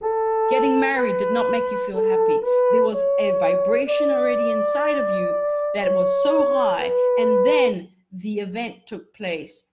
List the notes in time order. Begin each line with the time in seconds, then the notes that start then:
0.01 A4
0.95 B4
1.94 A4
2.42 B4
2.91 C#5
3.87 D5
5.80 C#5
6.78 B4